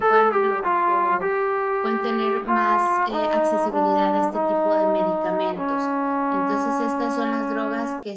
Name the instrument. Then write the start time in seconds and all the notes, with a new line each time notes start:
trombone
0.01 A4
0.32 G4
0.64 F4
1.20 G4
2.47 F4
3.12 D#4
3.71 D4
4.33 D#4
5.56 C#4